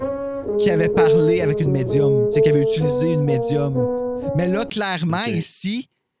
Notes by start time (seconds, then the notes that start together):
0.00 C#4
0.46 G#3
0.94 A3
1.39 G#3
1.64 F#3
1.87 G#3
2.32 A3
2.80 B3
3.26 A#3
3.74 B3
4.21 C#4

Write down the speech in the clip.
qui avait parlé avec une médium, tu sais, qui avait utilisé une médium. Mais là, clairement, ici,